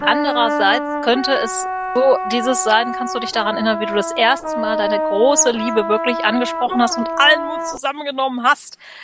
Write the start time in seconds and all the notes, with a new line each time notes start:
0.00 D4
1.13 F#4
3.33 E4
4.42 D#4
5.55 E4
6.69 F#4
6.90 E4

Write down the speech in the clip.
Andererseits könnte es so dieses sein, kannst du dich daran erinnern, wie du das erste Mal deine große Liebe wirklich angesprochen hast und allen Mut zusammengenommen hast